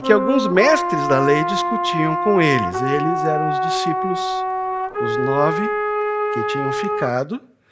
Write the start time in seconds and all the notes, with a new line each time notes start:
0.00 C4
0.58 F4
2.73 F#4
4.94 G#4